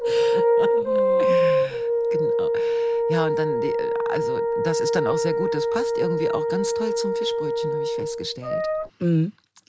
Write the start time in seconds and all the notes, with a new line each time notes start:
0.00 A#4
0.85 C5
1.70 A#4
8.41 D#5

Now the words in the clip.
sein. Genau. Ja, und dann, die, also das ist dann auch sehr gut. Das passt irgendwie auch ganz toll zum Fischbrötchen, habe ich festgestellt. Und